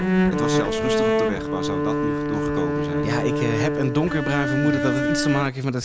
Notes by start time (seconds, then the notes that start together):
0.00 F#3
0.32 D3
0.64 A3
1.34 D3
4.08 D4